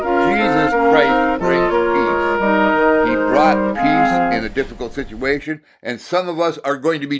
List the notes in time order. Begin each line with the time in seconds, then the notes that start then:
0.00 C#4 F4 A#4 F5
0.37 C4 D#4 A4
0.71 A#3 C#4 A#4
1.03 C4 D#4
1.39 F3 F4 A4 D#5
1.69 A#3 A#4 C#5
2.05 G#3
2.38 G3 D#4 D#5
2.74 D#3
3.06 G#3 C5
3.42 G3
3.73 G#3 C4 G#4 F5
4.08 F3